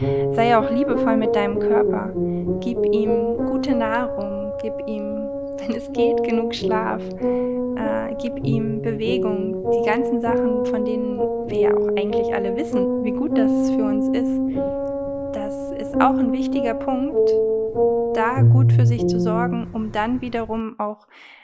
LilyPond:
\new Staff \with { instrumentName = "tuba" } { \time 4/4 \tempo 4 = 98 cis4 cis'8 c'8 ais8 gis8 fis8 f8 | fis8 gis8 ais8 c'8 cis'2~ | cis'4.~ cis'16 ais4 fis4 b16~ | b8. cis'4 cis4 fis4 ais16~ |
ais8. b4. ais8 gis4 ais16~ | ais8. b4 c'2 cis'16~ | cis'2 c'4 cis'4 | a4 ais4 ais,4 f4 | }